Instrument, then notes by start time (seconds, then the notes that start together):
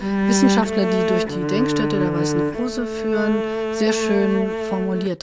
cello
0.00 G3
0.64 A3
1.28 D3
2.53 A3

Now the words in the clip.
Wissenschaftler, die durch die Denkstätte der Weißen Rose führen, sehr schön formuliert.